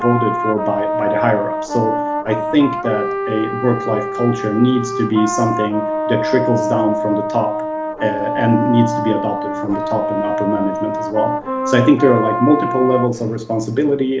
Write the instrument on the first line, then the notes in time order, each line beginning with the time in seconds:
trombone
0.00 F4
0.56 D#4
1.68 D4
2.29 D#4
2.58 F4
2.84 G4
5.14 F4
5.70 D#4
7.97 D4
9.72 D#4
11.13 D4
11.44 C4
11.97 F4